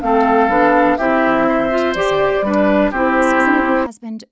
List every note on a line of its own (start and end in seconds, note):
0.00 0.48 A3
0.00 0.49 C4
0.00 0.97 A4
0.00 0.97 F5
0.48 0.97 B3
0.48 0.98 D4
0.97 1.95 C4
0.97 1.70 E4
0.97 1.46 G4
0.97 1.93 E5
1.48 2.45 C5
1.70 1.94 F4
1.94 2.44 G4
1.94 2.42 G4
1.94 2.90 D5
2.42 2.90 G3
2.42 2.92 D4
2.42 2.91 B4
2.91 3.86 C4
2.91 3.86 E4
2.91 3.86 G4
2.91 3.86 C5